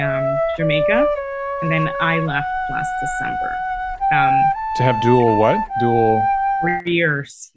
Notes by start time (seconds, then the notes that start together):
0.00 E5
0.58 D5
1.15 C#5
2.27 F#5
3.99 G5
4.53 A5
5.68 G5